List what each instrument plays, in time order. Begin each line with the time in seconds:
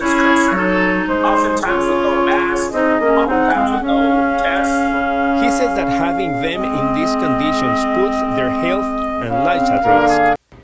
0.00 bassoon C#4, clarinet E4, oboe G#4, flute C#5
0.51 bassoon F#3, clarinet D#4, oboe A4
1.07 bassoon G#3, oboe G#4, flute C5
1.64 bassoon C#3, clarinet F4, flute C#5
2.71 bassoon C4, clarinet D#4, flute D#5
2.99 bassoon A#3, clarinet C#4
3.26 bassoon C4, clarinet D#4, flute F#5
3.52 bassoon G#3, clarinet C4, flute F5
3.69 flute F#5
3.80 bassoon C#4, clarinet C#4, flute F5
4.91 bassoon C#3
6.52 bassoon G#3, clarinet C4, flute D#5
9.26 bassoon C#3, clarinet C#4, flute F5
9.54 clarinet C4
9.83 bassoon D3, clarinet A#3, oboe A#4
10.08 oboe G#4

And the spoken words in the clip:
is concerned, oftentimes with no mask, oftentimes with no tests. He says that having them in these conditions puts their health and lives at risk.